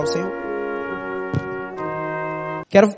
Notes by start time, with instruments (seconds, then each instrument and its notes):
0.00 tuba A#3, trombone C#4, horn F4, trumpet A#4
0.42 tuba G#3
0.88 tuba F#3, horn F#4
1.76 tuba D#3, trombone D#4, trumpet C5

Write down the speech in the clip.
ao Senhor? Quero